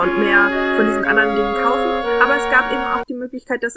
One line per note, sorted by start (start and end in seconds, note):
0.00 1.51 C#4
0.00 0.49 F4
0.00 1.02 G#4
0.00 0.49 C#5
0.49 1.00 F#4
0.49 1.03 D#5
1.03 2.02 G#4
1.03 3.03 C#5
1.03 2.02 F5
1.53 2.03 C4
2.02 3.03 A#3
2.02 3.03 A#4
2.02 3.03 F#5